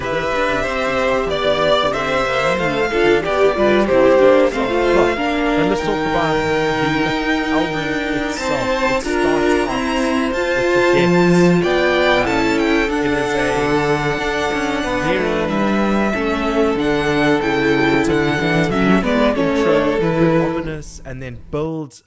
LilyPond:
<<
  \new Staff \with { instrumentName = "violin" } { \time 4/4 \tempo 4 = 93 e''2 d''4 e''4 | f''4 d''4 c''4 f''4~ | f''4 g''2.~ | g''4 a''4 ais''2 |
a''2 g''4 a''8 g''8 | fis''1 | e''2 fis''4 g''4 | fis''4 e''8 d''8 cis''4 b'4 | }
  \new Staff \with { instrumentName = "violin" } { \time 4/4 b'4 c''4 d''4 c''4~ | c''8 a'8 g'8 b'8 g'4 c''4 | ais'1~ | ais'4 c''4 ais'4 c''4~ |
c''2 d''4 a'4~ | a'2. b'4~ | b'4 a'2.~ | a'4. b'8 a'2 | }
  \new Staff \with { instrumentName = "viola" } { \time 4/4 g'1 | a'8 f'8 g'8 f'8 e'8 d'8 c'16 f'8. | d'4 dis'2.~ | dis'2 f'4 c'4 |
f'2. e'4 | d'1~ | d'4 cis'4 d'4 e'4~ | e'8 d'8 cis'8 b8 cis'8 d'8 e'4 | }
  \new Staff \with { instrumentName = "cello" } { \time 4/4 e'8 d'8 c'4 b4 c'8 ais8 | a8 d'8 b8 g8 c'8 ais8 a4 | ais4 dis2 dis'4 | d'4 c'4 d'4 e'4 |
f'4 f4 b4 cis'4 | d'4 d4 d'8 cis'8 b8 a8 | g4 a4 d4 cis4 | d8 e8 fis8 gis8 a4 e4 | }
>>